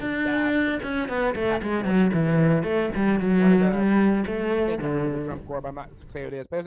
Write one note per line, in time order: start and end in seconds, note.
0.00 0.79 D4
0.82 1.08 C#4
1.08 1.34 B3
1.34 1.61 A3
1.62 1.84 G#3
1.84 2.11 F#3
2.13 2.63 E3
2.63 2.89 A3
2.95 3.19 G3
3.19 3.71 F#3
3.71 4.24 G3
4.26 4.78 A3
4.78 5.30 D3